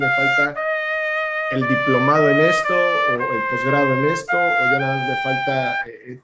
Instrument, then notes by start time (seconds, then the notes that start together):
trumpet
0.00 F5
0.55 D#5
1.60 D5
2.14 D#5
2.64 D5
3.19 C5
4.27 F5
4.79 G5